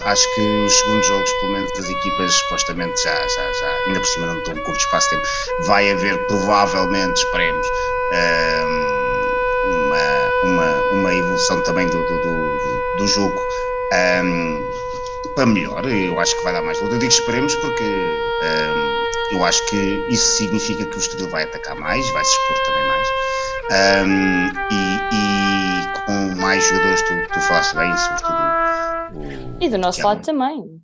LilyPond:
\new Staff \with { instrumentName = "oboe" } { \time 4/4 \tempo 4 = 66 b'2 cis''4 b'4~ | b'4 cis''4 b'2~ | b'1~ | b'1~ |
b'4. ais'2~ ais'8~ | ais'1 | c''2 ais'8 gis'8 g'4~ | g'4 a'4 g'8 f'8 e'4 | }